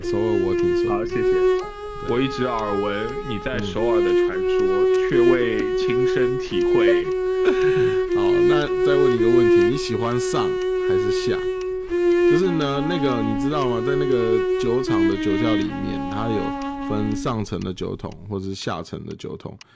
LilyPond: \new Staff \with { instrumentName = "viola" } { \time 4/4 \tempo 4 = 111 f'2 fis'4 gis'4~ | gis'2. f'4 | fis'4. f'8 fis'2 | f'4 fis'2 f'4 |
fis'4 f'4 fis'2~ | fis'2 f'4 cis'4~ | cis'4 fis'2~ fis'8 e'8 | dis'4 cis'2. | }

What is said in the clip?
首尔我挺熟。好，谢谢。我一直耳闻你在首尔的传说，却未亲身体会。好，那再问你一个问题：你喜欢上还是下？就是呢，那个你知道吗？在那个酒厂的酒窖里面，它有分上层的酒桶或者是下层的酒桶。